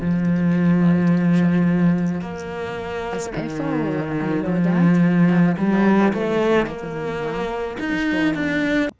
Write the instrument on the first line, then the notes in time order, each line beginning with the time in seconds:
cello
0.00 F3
2.21 A#3
3.35 D#3
4.44 F3
5.57 G3
6.13 A3
6.66 A#3
7.79 D#4
8.34 D4